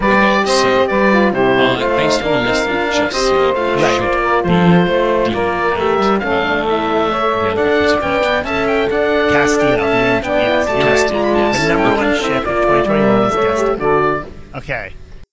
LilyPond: <<
  \new Staff \with { instrumentName = "oboe" } { \time 4/4 \tempo 4 = 135 d''4 dis''4 d''4 c''4 | f''2. dis''4 | f''8 dis''8 d''4 c''2 | d''4 e''4 f''4 e''4~ |
e''4 fis''4 g''4 a''8 g''8 | fis''4. g''8 a''4 g''4 | a''4 ais''16 b''16 a''4 g''8 f''8 e''8 | d''4 e''2 d''4 | }
  \new Staff \with { instrumentName = "saxophone" } { \time 4/4 b'4 c''4 b'4 g'4 | c''4 ais'2 c''4~ | c''4. ais'8 a'4 c''4 | ais'2 a'2 |
cis''4 d''2 e''4 | d''2 e''4 d''4~ | d''2 a'2 | d''2 cis''4 a'4 | }
  \new Staff \with { instrumentName = "horn" } { \time 4/4 g'2~ g'8 f'8 e'4 | f'8 dis'8 d'8 dis'8 f'8 d'8 g'4 | f'1~ | f'4 g'4 cis'8 d'8 e'4 |
a'2 b'4 a'4~ | a'2. d'8 e'8 | fis'4 f'4 e'4 d'8 e'8 | f'4 ais'4 a'8 g'8 fis'4 | }
  \new Staff \with { instrumentName = "cello" } { \time 4/4 g4 c'4 g4 c4 | a4 ais8 c'8 d'4 c'8 ais8 | a4 ais4 f4 a4 | ais4 a8 g8 a2~ |
a4 d'4 cis'8 b8 cis'4 | d'2 cis'4 b4 | a4 gis4 cis'4 d'8 c'8 | ais8 a8 g4 a4 d4 | }
>>